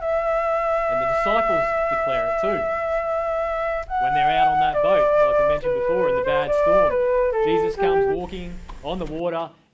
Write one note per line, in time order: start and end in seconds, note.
0.00 3.86 E5
3.87 4.73 F#5
4.73 5.59 D5
5.62 6.23 B4
6.23 6.45 C5
6.47 6.89 D5
6.90 7.31 B4
7.31 7.74 A4
7.76 8.19 G4